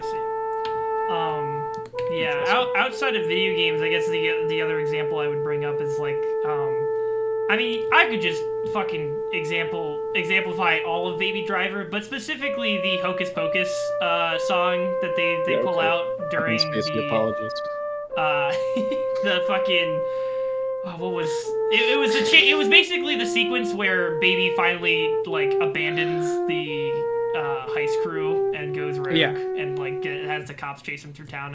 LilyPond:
\new Staff \with { instrumentName = "horn" } { \time 4/4 \tempo 4 = 63 a'2 b'4 a'4~ | a'1~ | a'1~ | a'4 cis''4 d''4 c''4~ |
c''4 d''2 c''4~ | c''2 ais'8 a'4 g'8 | f'4 ais'4 a'8 g'8 f'4 | ais'4 a'8 g'8 fis'2 | }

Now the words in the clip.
see. Um, yeah. Out, outside of video games, I guess the the other example I would bring up is like, um, I mean, I could just fucking example exemplify all of Baby Driver, but specifically the Hocus Pocus uh, song that they they Yeah, pull okay. out during the apologist. uh, the fucking oh, what was it, it was a cha- it was basically the sequence where baby finally like abandons the uh, heist crew and goes rogue Yeah. and like get, has the cops chase him through town